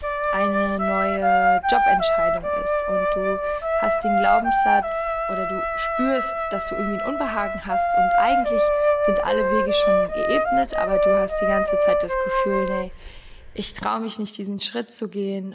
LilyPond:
\new Staff \with { instrumentName = "flute" } { \time 4/4 \tempo 4 = 149 d''2 e''4 f''4 | g''4 e''4 d''2~ | d''4 e''4 f''4 g''4 | e''1~ |
e''2. f''4~ | f''4 d''2 c''4 | d''4 dis''4 f''8 dis''8 d''4 | dis''4 d''4 c''2 | }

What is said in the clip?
eine neue Jobentscheidung ist und du hast den Glaubenssatz oder du spürst, dass du irgendwie ein Unbehagen hast und eigentlich sind alle Wege schon geebnet, aber du hast die ganze Zeit das Gefühl, nee, ich traue mich nicht, diesen Schritt zu gehen.